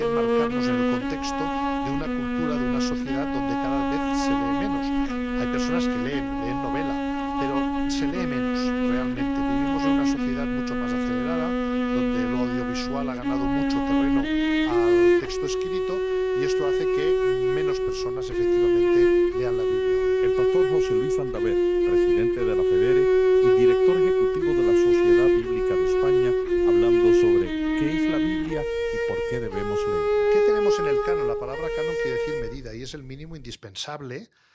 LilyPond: \new Staff \with { instrumentName = "viola" } { \time 4/4 \tempo 4 = 59 ais8 b8 cis'4 b4 cis'4~ | cis'4 b4 cis'2 | b4 cis'4 b2~ | b4 cis'4 dis'8 f'8 fis'4~ |
fis'2 f'4 fis'4~ | fis'4 f'4 fis'2 | f'4 fis'4 f'4 dis'4 | ais'4 gis'2 ais'4 | }